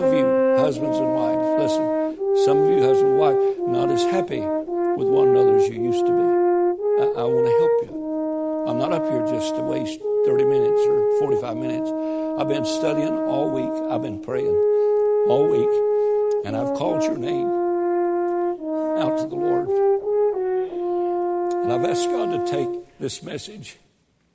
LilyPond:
\new Staff \with { instrumentName = "horn" } { \time 4/4 \tempo 4 = 84 c'4 dis'2 g'4~ | g'4 f'4 dis'8 f'8 g'4 | f'4. gis'8 ais'4 dis'4~ | dis'2 gis'2 |
dis'1 | gis'2. cis'8 dis'8 | f'2 dis'4 f'8 g'8 | gis'8 fis'8 f'2. | }